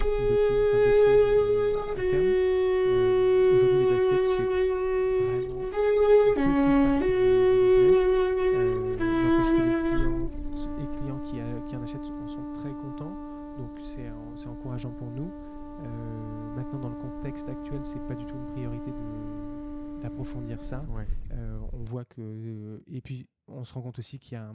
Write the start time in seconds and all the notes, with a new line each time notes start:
0.00 G#4
1.96 F#4
5.72 G#4
6.36 C#4
7.01 F#4
8.98 E4
10.26 D4